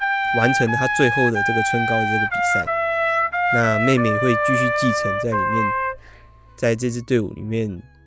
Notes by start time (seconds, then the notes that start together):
0.00 G5
0.66 G#5
1.33 G5
2.30 F5
2.66 E5
3.32 F5
3.62 E5
3.96 D5
5.31 C5